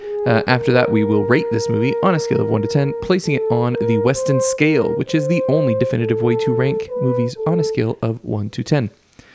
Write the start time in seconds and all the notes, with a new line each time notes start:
0.00 G#4
0.48 A#4
3.23 A4
3.67 A#4
4.13 C5
4.58 A#4
5.06 C5
5.98 A4
6.87 B4
7.36 A4